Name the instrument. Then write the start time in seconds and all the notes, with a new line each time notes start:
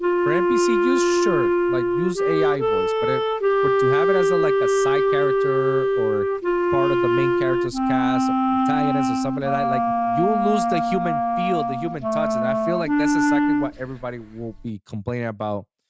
clarinet
0.00 F4
2.14 G4
2.58 A4
3.40 G4
6.42 F4
7.71 C4
9.41 A#3
11.98 A3
12.84 D4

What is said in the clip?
For NPC use, sure, like use AI voice, but it, for to have it as a like a side character or part of the main character's cast or the antagonist or something like that, like you'll lose the human feel, the human touch. And I feel like that's exactly what everybody will be complaining about